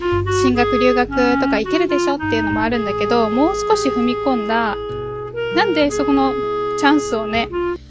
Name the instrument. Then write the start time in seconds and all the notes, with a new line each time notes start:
clarinet
0.00 F4
0.23 F#4
0.52 G#4
1.07 C#4
1.62 F#4
1.87 F4
2.16 D#4
2.70 G#4
5.33 A#4
5.88 G#4
7.50 F4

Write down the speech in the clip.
進学留学とか行けるでしょっていうのもあるんだけど、もう少し踏み込んだ、なんでそこのチャンスをね、